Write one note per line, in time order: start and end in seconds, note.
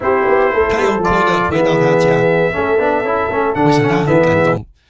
0.00 0.26 C4
0.00 1.01 E4
0.00 0.52 G4
0.00 1.03 C5
0.27 0.52 B3
0.52 0.77 A3
0.52 1.54 A4
0.77 0.98 G3
0.98 1.48 F3
0.98 1.53 F4
0.98 1.51 D5
1.48 2.50 E3
1.48 2.52 B3
1.48 3.54 E5
1.55 2.53 G#4
2.52 2.79 A3
2.52 2.78 C#4
2.52 4.31 A4
2.78 3.02 B3
2.78 3.04 D4
3.02 3.28 C#4
3.02 3.30 E4
3.29 3.54 A3
3.29 3.55 C#4
3.54 4.06 D3
3.54 3.81 D4
3.54 4.05 F#5
3.82 4.06 C#4
4.06 4.57 E3
4.06 4.57 B3
4.06 4.57 E5
4.32 4.57 G#4